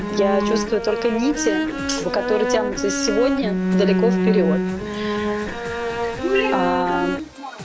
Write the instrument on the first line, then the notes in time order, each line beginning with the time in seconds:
cello
0.00 G#3
0.67 A#3
1.34 D#4
1.70 C#4
2.02 B3
2.75 C#4
3.41 F#3
4.78 G#3
5.50 A#3
6.17 C4
6.88 C#4